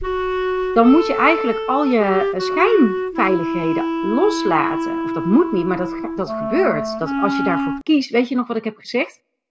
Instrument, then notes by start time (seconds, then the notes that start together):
clarinet
0.01 F#4
0.79 A4
1.98 G4
2.36 F#4
3.12 E4
6.24 A3
7.01 C#4